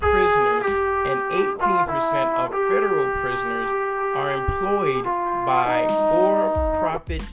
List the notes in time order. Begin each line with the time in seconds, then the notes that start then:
0.01 G#4
0.61 G4
1.60 F4
1.87 E4
2.52 G4
5.04 F4
5.66 D#4